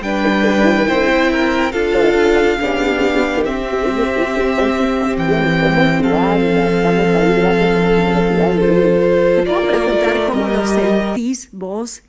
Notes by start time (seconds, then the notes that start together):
0.00 G3 D4 B4 G5
0.86 C4 E4 C5
1.31 A#4
1.72 D4 F4 A4 F5
2.60 B3 D4 G4
3.44 C4 E5
5.16 E3 G5
6.02 F3 A4 F5
8.59 F4 C5
9.45 A#3 A#4 D5
9.89 A3
10.32 G3 G4 D#5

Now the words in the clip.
el que mueve toda esa cantidad de, gente. Él, eh, eh, son sus canciones, somos su banda, estamos ahí gracias a la generosidad de él. ¿Te puedo preguntar cómo lo sentís vos?